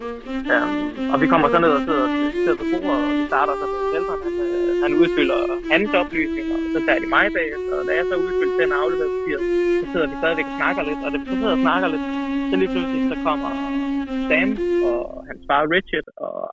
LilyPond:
\new Staff \with { instrumentName = "viola" } { \time 4/4 \tempo 4 = 128 ais8 c'8 d'4 c'4 ais8 c'8 | d'4 f'8 e'8 d'4 g'4~ | g'4 f'2. | e'8 d'8 e'2. |
fis'1 | f'4 cis'2. | c'4 cis'2 c'4 | cis'2 c'4 f'4 | }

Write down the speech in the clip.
Um, og vi kommer så ned og sidder, sidder ved bordet, og vi starter så med Helderen. Han, øh, han udfylder hans oplysninger, og så tager de mig bagefter. Og da jeg så udfylder den og afleverer papiret, så sidder vi stadigvæk og snakker lidt. Og da vi så sidder og snakker lidt, så lige pludselig så kommer Sam og hans far Richard og